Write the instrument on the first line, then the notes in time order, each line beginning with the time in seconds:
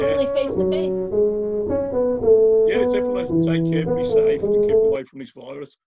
tuba
0.00 C#4
0.55 F#3
1.10 G#3
1.68 C#4
1.92 B3
2.22 A3
2.73 B3
3.29 E3
3.86 B3
4.09 A3
4.41 G#3
4.68 A3